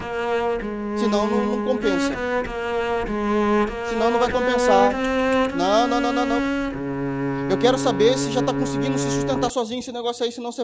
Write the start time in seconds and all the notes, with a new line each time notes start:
0.00 A#3
0.61 G#3
1.82 C#4
2.14 B3
2.45 A#3
3.07 G#3
3.67 A#3
4.31 B3
4.91 C4
5.49 C#4
6.74 C#3